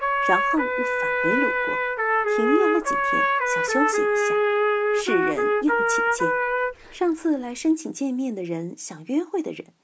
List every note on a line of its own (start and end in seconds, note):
0.00 0.56 C#5
0.58 1.97 B4
1.97 2.25 A4
2.25 2.81 G#4
2.84 3.40 C#5
3.40 3.68 B4
3.68 3.93 A4
3.93 5.05 G#4
5.06 5.34 F#4
5.37 5.65 G#4
5.68 6.18 A#4
6.18 6.74 B4